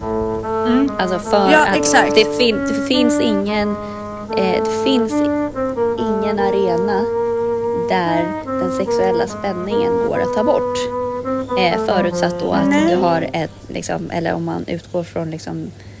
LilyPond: \new Staff \with { instrumentName = "bassoon" } { \time 4/4 \tempo 4 = 144 a,4 a4 gis4 a4 | d2 cis'4 d'4~ | d'16 gis2 a4.~ a16~ | a16 d'4 c'8 ais8 a4 ais8.~ |
ais2.~ ais16 dis'8.~ | dis'16 c'4 ais4 gis4 ais8.~ | ais16 b2~ b8. c'8 b8 | a8 g8 f4 g4 c4 | }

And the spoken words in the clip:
Mm. Alltså för ja, att exakt. Det, fin, det finns ingen eh, det finns ingen arena där den sexuella spänningen går att ta bort. Eh, förutsatt då att Nej. du har ett, liksom, eller om man utgår från liksom